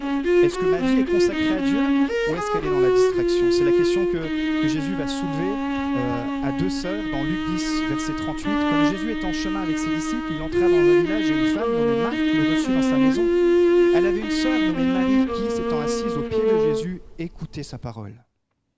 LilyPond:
\new Staff \with { instrumentName = "viola" } { \time 4/4 \tempo 4 = 114 cis'8 f'8 fis'8 c'8 f'8 dis'8 cis'4 | ais'8 gis'8 fis'4 f'2 | dis'4 cis'2.~ | cis'4 dis'2. |
d'4 dis'2. | f'4 dis'4 ais4 dis'4 | c'4 f'2 dis'4 | c'4 ais2 a4 | }